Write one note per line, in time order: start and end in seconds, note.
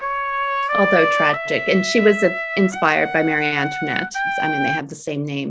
0.00 0.68 C#5
0.68 1.33 D5
1.33 2.71 E5
2.71 4.09 F#5
4.13 4.80 G5